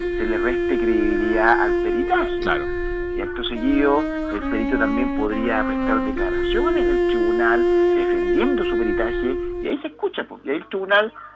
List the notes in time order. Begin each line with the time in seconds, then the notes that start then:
0.00 F4
3.55 D#4
4.40 C#4
5.30 C4
6.16 F4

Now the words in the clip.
se le reste credibilidad al peritaje. Claro. Y acto seguido, el perito también podría prestar declaración en el tribunal defendiendo su peritaje, y ahí se escucha, porque ahí el tribunal